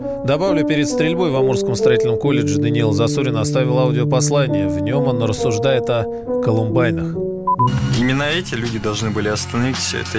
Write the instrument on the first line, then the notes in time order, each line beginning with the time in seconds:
tuba
0.00 C#4
0.46 D4
0.89 B3
1.34 G3
1.78 A3
2.23 D3
4.48 D4
4.92 B3
5.37 A#3
6.26 B3
6.68 E3
7.13 F#3
7.58 B2